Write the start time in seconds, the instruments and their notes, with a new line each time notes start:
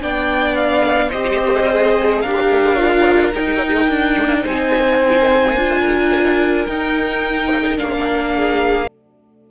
0.00 cello B3, viola D4, violin D5 G5
0.55 violin F5
1.08 cello C4, viola G4, violin C5 D#5
1.69 viola G#4
2.20 cello D4, violin A#4 F5
2.26 viola G4
2.77 viola F4
3.33 viola D#4, cello D#4, violin G5
3.89 cello D4
4.42 cello C4, violin C5 G#5
5.55 cello D4, viola F4
5.80 violin A#4
6.66 viola D#4, cello D#4, violin G5
7.75 cello A#3, viola D4, violin F5
8.35 violin G#4